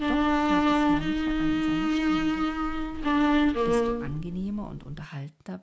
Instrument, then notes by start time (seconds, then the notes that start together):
viola
0.00 D4
1.00 D#4
3.03 D4
3.55 A#3